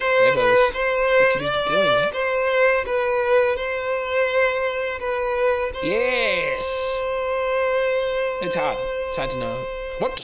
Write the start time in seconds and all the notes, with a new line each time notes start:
0.00 C5
0.35 B4
0.73 C5
1.39 D5
2.13 C5
2.86 B4
3.56 C5
4.99 B4
5.73 C5